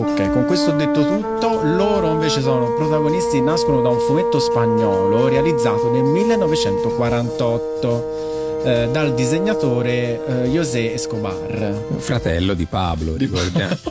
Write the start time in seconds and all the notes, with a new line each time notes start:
0.00 D4
1.21 A3
2.42 A#3
7.23 D#3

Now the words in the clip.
Ok, con questo detto tutto, loro invece sono protagonisti, nascono da un fumetto spagnolo realizzato nel 1948. Eh, dal disegnatore eh, José Escobar, fratello di Pablo, ricordiamo.